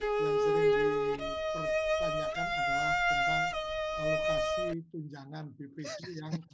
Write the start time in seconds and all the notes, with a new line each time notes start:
0.00 G#4
1.18 D#5
2.35 F5
3.52 D#5